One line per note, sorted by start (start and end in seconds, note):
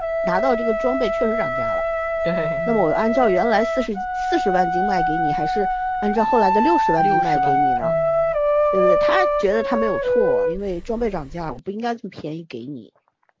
0.00 3.89 E5
3.93 6.15 F#5
6.15 6.96 A5
6.96 7.23 G5
7.23 7.79 F#5
7.80 8.33 E5
8.33 9.44 D5
9.48 10.02 C#5
10.02 10.57 B4